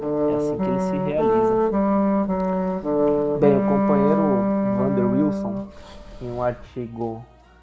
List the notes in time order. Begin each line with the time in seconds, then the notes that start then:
0.00 D3
0.57 F#3
1.16 A3
1.70 G3
2.26 F#3
2.82 D3
3.40 G3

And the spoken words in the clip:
É assim que ele se realiza. Bem, o companheiro Vander Wilson, em um artigo